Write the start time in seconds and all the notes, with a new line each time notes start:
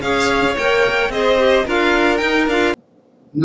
0.00 C#4 G#4 C#5 F5
0.57 A#3 A#4 G5
1.09 C4 G#4 C5 D#5
1.38 G4
1.65 D4 F4 A#4 F5
2.17 D#4 G5
2.47 D4 F4 F5